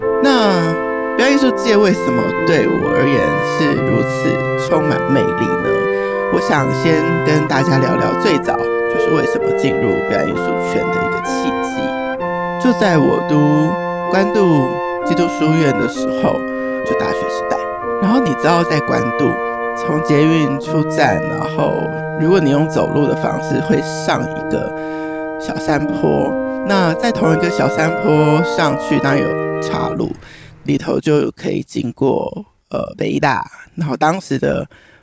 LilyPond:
<<
  \new Staff \with { instrumentName = "trumpet" } { \time 4/4 \tempo 4 = 64 a'2 c''4 d''4 | e''4 d''2 c''4 | a'4 d''4 e''4 f''4 | g''4 a''2. |
f''4 dis''2 d''4~ | d''2 dis''4 g''4~ | g''1~ | g''4 f''4. dis''4. | }
  \new Staff \with { instrumentName = "horn" } { \time 4/4 e'2 a'4 b'4 | c''4. a'8 b'4 g'4 | f'2 g'4 a'4 | ais'8 c''2.~ c''8~ |
c''8 b'8 c''2 ais'4~ | ais'1~ | ais'1 | c''2 ais'2 | }
  \new Staff \with { instrumentName = "trombone" } { \time 4/4 c'2. f'4 | g'4 a'4 g'8 f'8 e'4 | c'4 ais2 c'8 f'8~ | f'8 e'8 f'2.~ |
f'4 g'4 f'2~ | f'2 dis'2~ | dis'1~ | dis'2 d'4 g'4 | }
  \new Staff \with { instrumentName = "tuba" } { \time 4/4 a4. g8 f8 e8 d4 | c4 f4 g4 c4 | f4 ais8 a8 g4 f4 | c'4 f2 f'4 |
d'4 c'4 a4 ais4~ | ais2 dis2~ | dis2 dis'4. d'8 | c'8 ais8 gis4 ais4 dis4 | }
>>